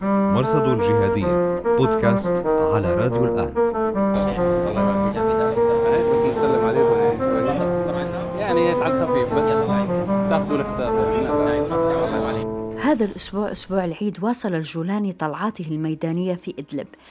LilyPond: \new Staff \with { instrumentName = "bassoon" } { \time 4/4 \tempo 4 = 149 g4 a4 ais4 f4 | ais8 a8 g8 f8 dis4 f8. ais,16~ | ais,8. ais8 a8 g4 f4 g16~ | g8. a4 ais2 a16~ |
a8. ais4 c'4 f4~ f16~ | f4 b4 c'8 b8 a4 | g8 f8 g4 gis4 a4 | d4 e4 a,2 | }